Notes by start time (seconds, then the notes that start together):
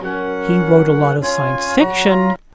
0.00 F#3 C#4 A#4 F#5
1.18 C#4 F4 C#5 G#5
1.78 F#3 F#4 A#5
2.08 F4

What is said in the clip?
he wrote a lot of science fiction